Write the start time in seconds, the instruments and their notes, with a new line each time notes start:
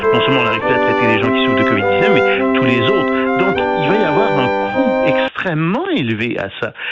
0.00 tuba A3, trombone E4, horn A4, trumpet C5
0.60 tuba B3, trombone D4, horn G4, trumpet D5
1.20 trombone C4, tuba C4, trumpet E5
1.78 tuba G3, trombone B3, trumpet F5
2.36 tuba C4, trombone C4, trumpet E5
3.25 trumpet F5
3.54 tuba B3, trombone D4, trumpet G5
4.11 tuba G3, horn B4
4.72 tuba C4, trombone D#4, horn C5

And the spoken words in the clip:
Non seulement on n'arrive plus à traiter les gens qui souffrent de COVID-19, mais tous les autres. Donc, il va y avoir un coût extrêmement élevé à ça.